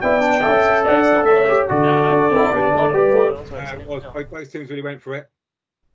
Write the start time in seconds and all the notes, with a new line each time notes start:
0.00 B3 E4 D5 G5
0.19 D4
0.41 C#4 A4 E5
0.85 D4 D5 F#5
1.23 A3 C#5 E5
1.48 G4
1.68 D3 F#4 A4 D5
2.09 D4
2.29 C4 E4
2.51 B3 D4 G4
2.72 A3 A4
2.93 G3 G4 B4
3.11 A3